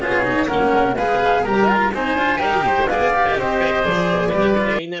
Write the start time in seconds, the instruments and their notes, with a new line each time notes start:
0.00 double bass B3, cello F4, oboe G#4, flute C#5
0.23 cello D#4
0.47 double bass A#3, cello C#4, oboe A#4, flute F#5
0.96 double bass G#3, cello G#4, oboe B4, flute F5
1.43 double bass G3, cello G4, oboe A#4, flute A#5
1.67 cello F4
1.93 double bass C4, cello D#4, oboe C5, flute G#5
2.15 double bass D4, cello F4
2.38 double bass D#4, cello G4, oboe A#4, flute G5
2.66 oboe C5
2.85 double bass B3, cello G#4, oboe D5, flute F5
3.14 cello G4
3.38 double bass C4, oboe C5, flute D#5
3.83 double bass F3, cello G#4, flute D5
4.28 double bass G3, cello G4, oboe B4
4.58 cello F4